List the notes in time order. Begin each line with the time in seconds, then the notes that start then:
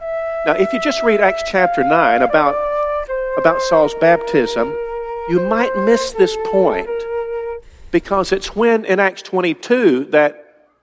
0.00 E5
1.56 F5
2.29 D5
3.08 C5
3.82 A#4
5.34 C5
6.13 A4
6.85 A#4